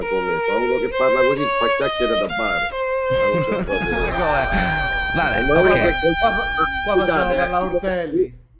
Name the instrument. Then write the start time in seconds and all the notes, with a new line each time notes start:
violin
0.01 A#4
0.91 C5
1.36 C#5
1.81 D#5
2.29 F5
2.71 C5
3.67 G#5
4.11 G5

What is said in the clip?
un commento, ma uno che parla così fa chiacchiere da bar. Ma non c'è proprio. Vabbè, Ma uno ok. che- Qua, qua Scusate, facciamo eh, parlare Ortelli.